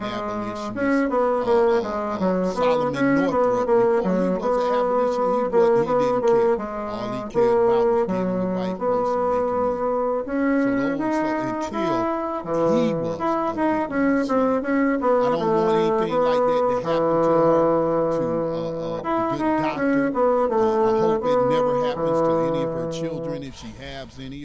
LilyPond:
\new Staff \with { instrumentName = "bassoon" } { \time 4/4 \tempo 4 = 82 gis4 cis'8 b8 ais8 gis8 fis8 b8 | cis'8 b8 ais8 fis8 b4. ais8 | b8 ais8 gis4 ais4 fis4 | b2 cis'4 dis'4 |
e'4 e4 e'8 dis'8 cis'8 c'8 | cis'8 b8 a4 b4 e4~ | e2 e'8 dis'8 cis'8 b8 | a4 b4 e2 | }